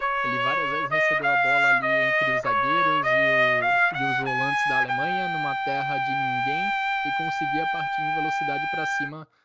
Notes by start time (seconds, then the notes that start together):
0.00 C#5
0.90 D#5
1.22 F5
1.82 D#5
2.44 C#5
3.03 D#5
3.61 F5
3.94 F#5
4.25 G#5
4.88 G5